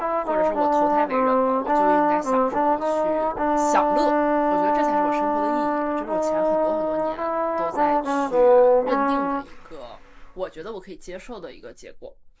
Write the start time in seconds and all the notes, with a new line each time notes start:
0.00 E4
0.26 D#4
0.54 D4
1.08 C4
1.67 D4
2.23 C4
2.53 D4
2.79 D#4
3.37 D4
6.06 D#4
7.17 E4
7.75 D4
8.03 C#4
8.30 B3
8.88 C#4